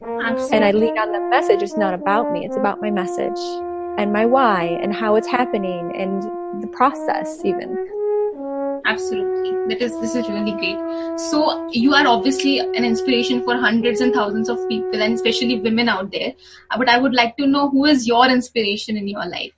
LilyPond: \new Staff \with { instrumentName = "horn" } { \time 4/4 \tempo 4 = 122 ais8 c'8 d'8 dis'8 f'4. dis'8 | d'4 c'8 f'2~ f'8~ | f'1~ | f'2 dis'4 f'8 fis'8 |
gis'4 cis'4 fis'2 | e'1 | fis'1 | gis'4 fis'2. | }